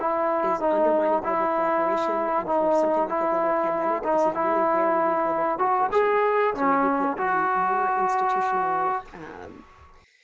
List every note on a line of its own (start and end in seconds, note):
0.00 0.60 E4
0.60 1.22 D#4
1.23 2.46 E4
2.46 3.09 D#4
3.09 4.02 E4
4.03 4.34 D#4
4.34 5.58 E4
5.58 5.89 F#4
5.91 6.54 G#4
6.54 7.16 C#4
7.17 9.04 F#4